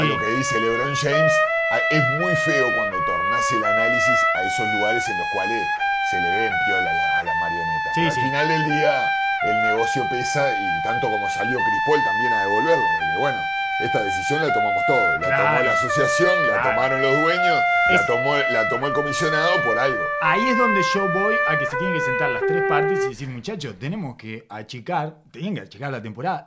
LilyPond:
\new Staff \with { instrumentName = "trumpet" } { \time 4/4 \tempo 4 = 83 cis''4. dis''8 e''4 dis''4 | cis''4 e''4 fis''4 gis''4 | g''4 fis''8 g''8 a''2 | g''4 f''8 g''2~ g''8 |
a''2 g''2 | f''4 e''4 d''4 e''4 | f''4 e''4 d''2 | c''4 d''4 b'4 g'4 | }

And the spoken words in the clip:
A lo que dice LeBron James, es muy feo cuando tornás el análisis a esos lugares en los cuales se le ven piola a, la- a las marionetas. Sí, Pero sí. al final del día, el negocio pesa y tanto como salió Chris Paul también a devolverle, de que bueno, esta decisión la tomamos todos. La Claro. tomó la asociación, la Claro. tomaron los dueños, la, tomó, la tomó el comisionado por algo. Ahí es donde yo voy a que se tienen que sentar las tres partes y decir, muchachos, tenemos que achicar, tenían que achicar la temporada.